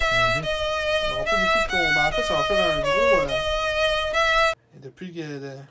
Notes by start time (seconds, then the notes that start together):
0.00 E5
0.42 D#5
1.25 E5
1.69 F#5
2.11 D#5
2.83 C#5
3.28 D#5
4.13 E5